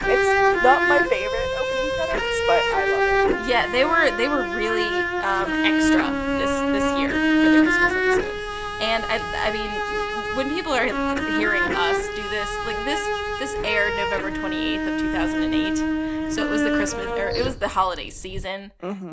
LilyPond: \new Staff \with { instrumentName = "cello" } { \time 4/4 \tempo 4 = 110 g'4 f'4 c''2 | ais'4 g'4 f'2~ | f'2 dis'4 cis'4~ | cis'4 dis'4 f'8 fis'8 gis'4~ |
gis'1 | cis'8 dis'8 f'8 g'8 gis'2~ | gis'4 ais'4 dis'2~ | dis'2 d'4 ais4 | }